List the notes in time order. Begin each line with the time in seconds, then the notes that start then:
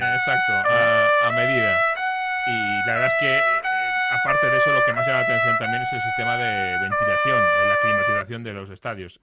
0.00 F#5
0.64 D5
1.29 E5
1.95 F#5
2.94 E5
3.63 F#5
4.27 D5
4.95 E5
5.62 F#5
6.90 D5